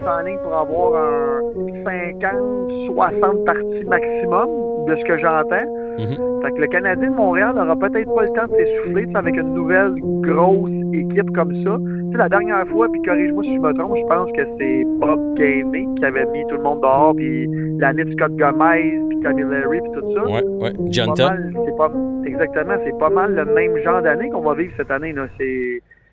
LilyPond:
\new Staff \with { instrumentName = "tuba" } { \time 4/4 \tempo 4 = 78 cis'4 ais4 fis4 b4 | gis4 ais2. | b4 c'4. ais8 a8 f8 | c'4 f2. |
f'8 e'8 d'8 c'8 ais4 dis'8 d'8 | c'4 ais4 dis2 | dis'4 c'8 ais8 gis8 g8 f4 | ais8 c'8 cis'8 ais8 g8 a8 ais4 | }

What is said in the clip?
s'enligne pour avoir un 50, 60 parties maximum de ce que j'entends. Mhm. Fait que le Canadien de Montréal aura peut-être pas le temps de s'essouffler avec une nouvelle grosse équipe comme ça. Tu sais, la dernière fois, puis corrige-moi si je me trompe, je pense que c'est Bob Gainey qui avait mis tout le monde dehors, puis l'année de Scott Gomez, puis Camilleri, puis tout ça. Ouais, ouais. C'est pas exactement, c'est pas mal le même genre d'année qu'on va vivre cette année. Là. C'est